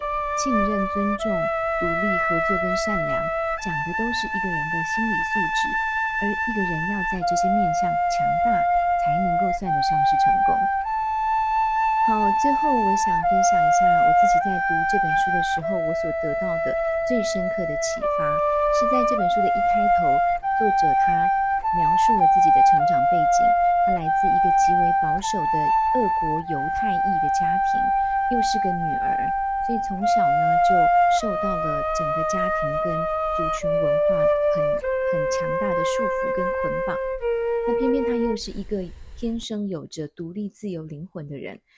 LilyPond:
\new Staff \with { instrumentName = "flute" } { \time 4/4 \tempo 4 = 50 d''4 e''2 a''4~ | a''2 f''2 | g''4 a''2 f''4 | g''4 e''2 d''4 |
f''4 g''4 a''8 g''8 f''4 | g''4 a''4 g''2~ | g''4 f''4 dis''2 | d''4 c''2 ais'4 | }